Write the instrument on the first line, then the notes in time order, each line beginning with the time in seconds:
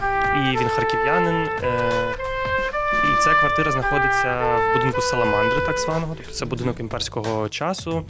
oboe
0.00 G4
0.54 A4
1.61 B4
2.18 C5
2.72 D5
3.81 G4
4.39 A4
4.93 B4